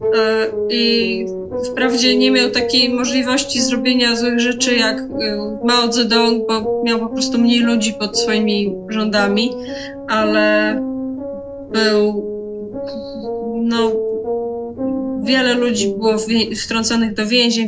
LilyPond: \new Staff \with { instrumentName = "tuba" } { \time 4/4 \tempo 4 = 118 a4 gis4 fis4 b8 ais8 | gis4 ais8 c'8 cis'4 c'4 | ais4 c'4 cis'4 ais4 | a4 ais4 c'4 cis'4 |
ais4 fis4 b4 cis'4 | dis'4 c'4 cis'4 gis4~ | gis4 cis'4 ais4 a4 | ais4 c'4 cis'4 g8 a8 | }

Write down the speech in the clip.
i wprawdzie nie miał takiej możliwości zrobienia złych rzeczy jak e, Mao Zedong, bo miał po prostu mniej ludzi pod swoimi rządami, ale był no wiele ludzi było wtrąconych do więzień,